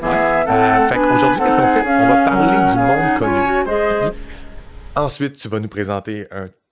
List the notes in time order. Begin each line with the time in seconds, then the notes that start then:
0.00 E3 B3 G#4 E5
0.45 A3 C4 A4 F#5
0.91 B3 D4 B4 G#5
1.37 C4 D#4 A4 F#5
1.62 G#4
1.83 C#4 F5
2.29 F#3 A#4 F#5
2.75 C#3 G#4 F5
2.96 D#4 F#5
3.19 C#4 F4 C#5 G#5
3.45 F#4
3.65 G#3 G#4 C5 D#5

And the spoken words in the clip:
Ouais. Euh, fait qu'aujourd'hui, qu'est-ce qu'on fait? On va parler du monde connu. Mhm. Ensuite, tu vas nous présenter un,